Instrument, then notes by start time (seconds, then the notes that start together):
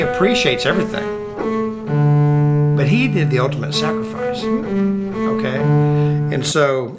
double bass
0.00 B3
0.69 A3
0.92 G#3
1.42 A3
1.88 D3
3.72 A3
4.16 B3
4.41 A3
4.66 G3
5.13 A3
5.58 D3